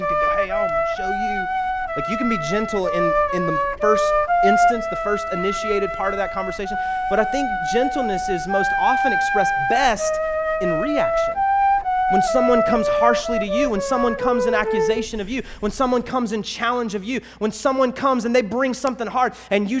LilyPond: \new Staff \with { instrumentName = "flute" } { \time 4/4 \tempo 4 = 127 d''4 e''4 fis''2 | e''2 d''4 cis''4 | d''4 f''4 e''2~ | e''2 fis''2~ |
fis''2 g''2~ | g''4 dis''2 e''4 | g''4 fis''4 e''4 d''4 | e''8 d''8 cis''4 b'4 a'4 | }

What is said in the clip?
you could go, hey, I'll show you. Like you can be gentle in, in the first instance, the first initiated part of that conversation. But I think gentleness is most often expressed best in reaction. When someone comes harshly to you, when someone comes in accusation of you, when someone comes in challenge of you, when someone comes and they bring something hard and you